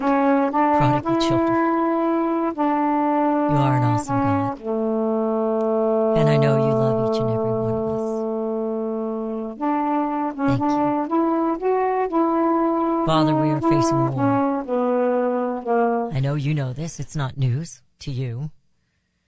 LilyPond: \new Staff \with { instrumentName = "saxophone" } { \time 4/4 \tempo 4 = 119 cis'4 d'4 e'2~ | e'4 d'2. | cis'4 a2.~ | a1~ |
a2. d'4~ | d'8 cis'8 d'4 e'4 fis'4 | e'2 dis'4 e'4 | cis'4 b2 ais4 | }